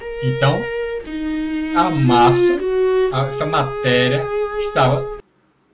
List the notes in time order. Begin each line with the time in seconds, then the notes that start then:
0.00 A#4
1.05 D#4
2.06 F4
2.59 F#4
3.12 G#4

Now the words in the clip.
Então, a massa, essa matéria, estava